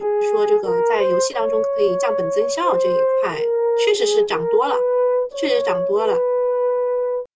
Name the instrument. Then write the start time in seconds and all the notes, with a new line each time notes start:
horn
0.00 G#4
0.64 A#4
0.97 C5
1.32 C#5
2.62 C5
3.30 A#4
3.95 G#4
4.31 A#4
4.63 B4
5.31 C#5
5.95 B4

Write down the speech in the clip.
说这个在游戏当中可以降本增效这一块确实是涨多了，确实涨多了。